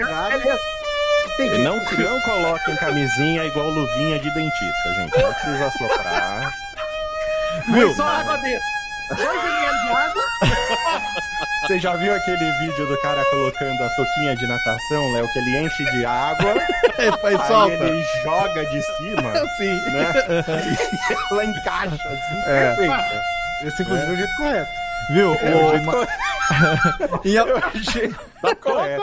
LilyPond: \new Staff \with { instrumentName = "violin" } { \time 4/4 \tempo 4 = 71 dis''4 d''8 dis''8 f''4 g''4 | dis''4 f''4 g''2 | dis''4 gis''2 f''4 | ais''4 gis''4 f''4 cis''4 |
f''4 fis''8 ais''8 gis''8 fis''8 f''4 | dis''2. f''4 | fis''2 f''2 | fis''4 f''2 g''4 | }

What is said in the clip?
lugares. Beleza. Entendi. Não, não coloquem camisinha igual luvinha de dentista, gente. Não precisa assoprar. Foi só água dentro. 2 ml de água. Você já viu aquele vídeo do cara colocando a toquinha de natação, Léo, que ele enche de água, faz aí solta. ele joga de cima, Sim. né? E ela encaixa assim, É. perfeita. Esse, inclusive, é o jeito correto. Viu? É, o O- jeito ma- correto. e a- tá correto.